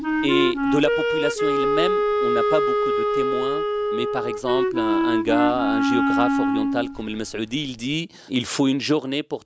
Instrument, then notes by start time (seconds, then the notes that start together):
clarinet
0.00 D#4
0.27 F4
0.53 C#4
0.83 A#4
1.35 G#4
4.44 F#4
4.71 E4
5.24 D4
5.53 C#4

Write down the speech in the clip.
Et de la population elle-même, on n'a pas beaucoup de témoins, mais par exemple, un, un gars, un géographe oriental comme le Masoudi, il dit il faut une journée pour